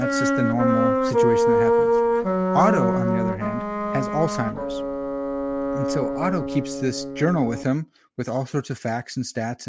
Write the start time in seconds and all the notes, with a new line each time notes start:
0.00 C#4
0.58 C4
1.13 A#3
2.23 F#3
3.40 G#3
4.54 C#3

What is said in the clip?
That's just the normal situation that happens. Otto, on the other hand, has Alzheimer's. And so Otto keeps this journal with him with all sorts of facts and stats